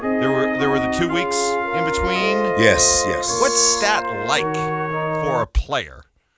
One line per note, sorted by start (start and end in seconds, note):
0.00 1.10 C4
0.00 1.10 D#4
0.00 0.55 G#4
0.00 1.08 D#5
0.57 1.08 F#4
1.08 2.19 C#4
1.08 4.35 F4
1.08 1.64 G#4
1.08 2.14 F5
1.64 2.18 A#4
2.14 3.28 A3
2.14 3.28 C5
2.14 3.23 D#5
3.27 4.37 A#3
3.27 5.44 A#4
3.27 3.81 C#5
3.83 4.36 C5
4.35 5.44 D#3
4.35 4.90 F#4
4.35 5.44 C#5
4.91 5.44 D#4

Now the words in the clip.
there were there were the two weeks in between. Yes, yes. What's that like for a player